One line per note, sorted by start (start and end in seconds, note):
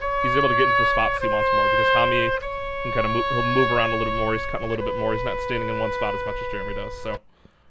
0.00 1.20 C#5
1.20 2.40 C5
2.41 4.78 C#5
4.78 7.17 B4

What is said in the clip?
He's able to get into the spots he wants more because Hami can kind of move, he'll move around a little bit more. He's cutting a little bit more. He's not standing in one spot as much as Jerami does. So,